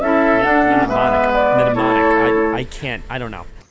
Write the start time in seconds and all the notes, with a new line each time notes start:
0.00 C#4 E4 A4 E5
0.41 D4 F#5
0.67 C#4
0.88 G#3 B3 B4 E5
1.33 D5
1.73 A3 E4 A4 C#5